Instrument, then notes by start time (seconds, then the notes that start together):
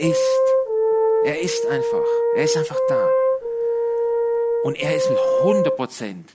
horn
0.00 C5
0.66 A4
1.36 A#4
2.71 C5
3.41 A#4
4.78 C5